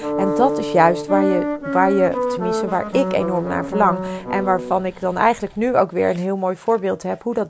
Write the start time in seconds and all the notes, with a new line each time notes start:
0.00 D3
1.06 D4
1.61 C#4
2.12 B3
2.39 A3
2.65 G#3
2.92 F#3
3.17 E3
3.43 C#3
3.70 F#3
4.22 B2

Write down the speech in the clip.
En dat is juist waar je, waar je, tenminste waar ik enorm naar verlang. En waarvan ik dan eigenlijk nu ook weer een heel mooi voorbeeld heb hoe dat